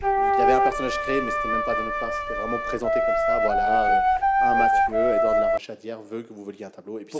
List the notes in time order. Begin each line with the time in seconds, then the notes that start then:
0.02 G4
0.70 D5
2.82 E5
3.49 F#5
4.20 G5
4.91 E5